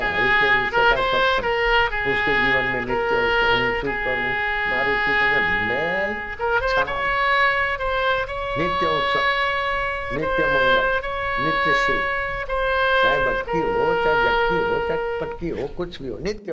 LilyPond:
\new Staff \with { instrumentName = "oboe" } { \time 4/4 \tempo 4 = 125 gis'4. ais'8 c''4 ais'4 | gis'2 ais'2 | gis'1~ | gis'4~ gis'16 ais'8 c''8 cis''4.~ cis''16~ |
cis''16 c''4 cis''2~ cis''8.~ | cis''4~ cis''16 c''4.~ c''16 cis''4~ | cis''2 c''2 | ais'1 | }